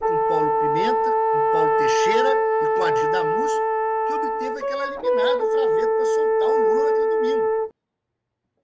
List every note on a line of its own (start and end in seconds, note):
0.01 4.60 A4
4.60 4.98 C#5
5.02 5.39 B4
5.39 7.70 A4